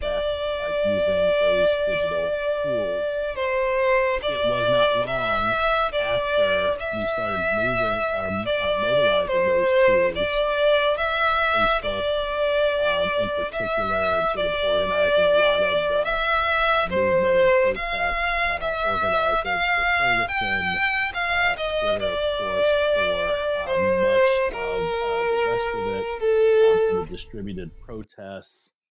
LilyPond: \new Staff \with { instrumentName = "violin" } { \time 4/4 \tempo 4 = 71 d''1 | c''4 d''4 e''4 d''4 | e''2 d''4 c''4 | d''4 e''4 d''2 |
e''4 d''2 e''4 | c''4 f''4 e''4 f''4 | g''4 f''8 dis''8 d''2 | c''4 ais'2 a'4 | }